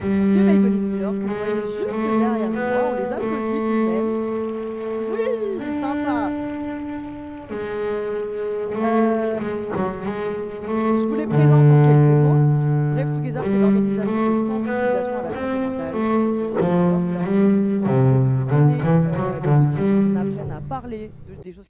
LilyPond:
\new Staff \with { instrumentName = "double bass" } { \time 4/4 \tempo 4 = 94 g2 gis4 a4 | b4 a2.~ | a8. d'2. gis16~ | gis4.~ gis16 a4 gis8 fis8 gis16~ |
gis8. a4 d2~ d16~ | d4 g4 a4 b4 | c'4 a4 f4 g4 | c4 d8 e8 fis8 d8 g4 | }